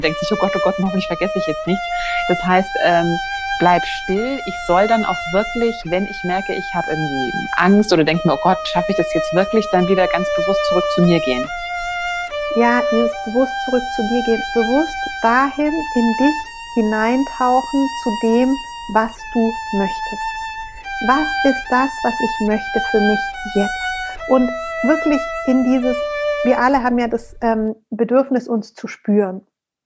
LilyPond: \new Staff \with { instrumentName = "violin" } { \time 4/4 \tempo 4 = 72 d''4 dis''4 f''4 g''4~ | g''4 f''2 g''4~ | g''4.~ g''16 dis''2 d''16~ | d''4~ d''16 dis''8 f''4 d''4 g''16~ |
g''2~ g''8. a''4 ais''16~ | ais''2. a''4~ | a''4 g''4 a''4 g''4 | fis''4 e''2 d''4 | }